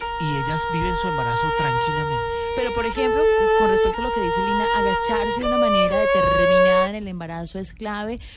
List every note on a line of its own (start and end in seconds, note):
0.00 2.95 A#4
2.95 3.93 A4
3.93 5.41 A#4
5.42 5.91 D5
5.91 6.88 C#5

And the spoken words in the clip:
y ellas viven su embarazo tranquilamente Pero, por ejemplo, eh, con respecto a lo que dice Lina, agacharse de una manera determinada en el embarazo es clave,